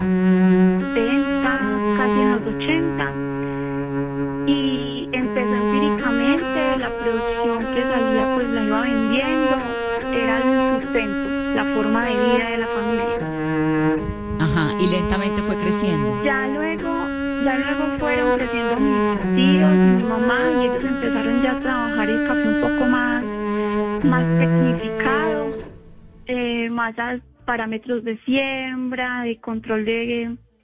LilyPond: \new Staff \with { instrumentName = "cello" } { \time 4/4 \tempo 4 = 75 fis4 cis'4 gis4 cis4~ | cis2~ cis8 gis4 cis'8 | c'8 ais4 c'4 cis'4 c'8 | ais8 c'4 cis'4. b8 ais8~ |
ais8 dis4 gis2~ gis8~ | gis4 cis'4. b8 ais8 gis8 | fis4 b4 cis'4 d'4~ | d'4 gis4 e4 a4 | }